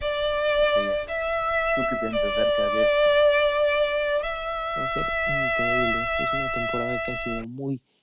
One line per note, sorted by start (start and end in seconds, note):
0.01 1.07 D5
1.07 2.12 E5
2.12 4.23 D5
4.23 7.41 E5